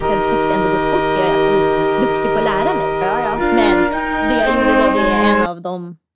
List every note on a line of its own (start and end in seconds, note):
0.00 3.40 D#3
0.00 3.37 G4
0.00 4.44 A#4
0.00 3.39 D#5
3.37 3.91 D4
3.37 3.89 F4
3.37 3.91 F5
3.90 5.46 D#4
3.90 4.44 D#4
3.90 4.96 G5
4.44 4.96 C4
4.44 5.46 C5
4.96 5.46 G#3
4.96 5.46 G#5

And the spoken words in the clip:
Det hade säkert ändå gått fort för jag är absolut duktig på att lära mig. Ja, ja. Men det jag gjorde då det är en av de